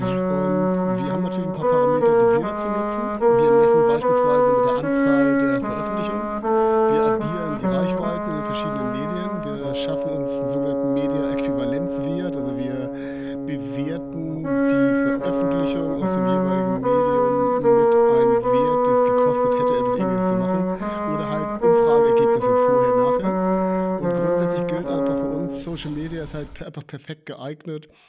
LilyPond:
\new Staff \with { instrumentName = "bassoon" } { \time 4/4 \tempo 4 = 75 fis2 b8 ais8 gis4 | ais4 b4 cis'4 gis4 | a4 gis8 fis8 gis2 | cis1~ |
cis2 cis'4 cis4 | fis4 b4 ais4 b4~ | b4 fis4 gis4 ais4 | b4 fis4 f4 cis4 | }